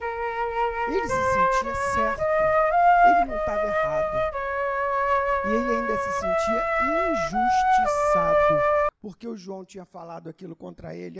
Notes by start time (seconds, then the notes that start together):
0.00 A#4
1.08 C5
1.63 C#5
2.17 D#5
2.70 F5
3.27 D#5
4.32 C#5
6.21 E5
7.32 F#5
7.85 D5